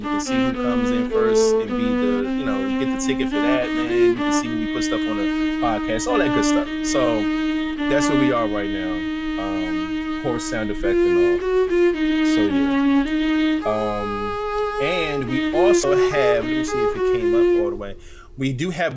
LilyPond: \new Staff \with { instrumentName = "viola" } { \time 4/4 \tempo 4 = 108 d'8 c'8 b4 a4 b4 | c'2 d'8 dis'8 f'8 d'8 | dis'2. d'4 | dis'2 d'4 dis'4~ |
dis'2.~ dis'8 f'8~ | f'8 fis'8 f'8 dis'4 cis'4 dis'8~ | dis'8 gis'2. dis'8 | f'8 fis'8 gis'8 dis'8 gis'8 fis'8 f'4 | }